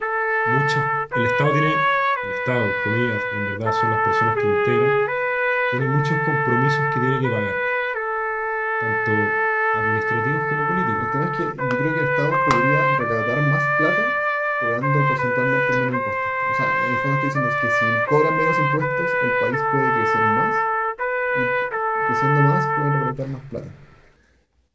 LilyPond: \new Staff \with { instrumentName = "trumpet" } { \time 4/4 \tempo 4 = 83 a'4. b'8 cis''4 b'4~ | b'4 a'4 gis'4 b'4 | a'2 b'4 a'4~ | a'1 |
b'4 c''4 d''2~ | d''8 c''8 b'4 c''2 | d''4 c''4 b'4 a'4~ | a'4 b'4 a'2 | }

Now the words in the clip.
muchos. El Estado tiene. El Estado, comillas, en verdad son las personas que lo integran. Tiene muchos compromisos que tiene que pagar. Tanto administrativos como políticos. El tema es que yo creo que el Estado podría recaudar más plata cobrando porcentualmente menos impuestos. O sea, en el fondo estoy diciendo es que si cobran menos impuestos, el país puede crecer más y creciendo más pueden recolectar más plata.